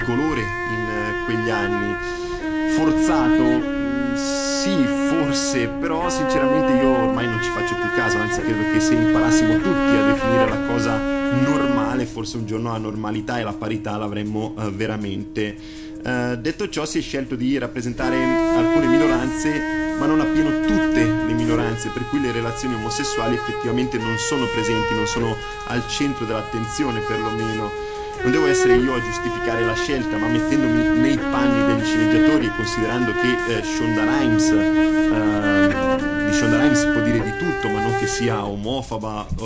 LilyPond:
\new Staff \with { instrumentName = "cello" } { \time 4/4 \tempo 4 = 50 f'2 dis'4 cis'4~ | cis'4 c'4 f'4 dis'4 | cis'8 c'16 cis'4~ cis'16 dis'2~ | dis'2. e'4 |
dis'2 gis'2 | ais'4 gis'2~ gis'8 fis'8 | f'4 dis'4 cis'8 dis'8 f'4 | dis'4. d'16 c'16 d'4 g'4 | }